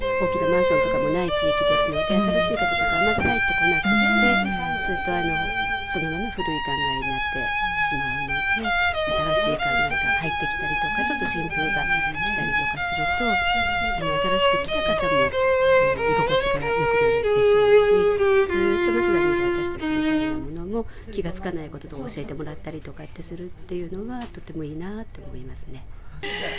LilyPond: \new Staff \with { instrumentName = "violin" } { \time 4/4 \tempo 4 = 94 c''2 d''4 dis''4 | f''4 g''4 f''4 g''4~ | g''2 ais''4 gis''4~ | gis''4 g''8 f''8 dis''4 f''8 g''8 |
gis''2 g''4 gis''4 | f''2 cis''4 dis''8 cis''8 | c''4 ais'8 c''16 cis''16 ais'4 gis'4~ | gis'8 g'8 f'2 dis'4 | }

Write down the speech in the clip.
大きなマンションとかもない地域ですので新しい方とかあまり入ってこなくってずっとあのそのまま古い考えになってしまうので新しい考えが入ってきたりとかちょっと新風が来たりとかするとあの新しく来た方もあの居心地が良くなるでしょうしずっと松田にいる私たちみたいなものも気がつかないことを教えてもらったりとかってするっていうのはとてもいいなって思いますね。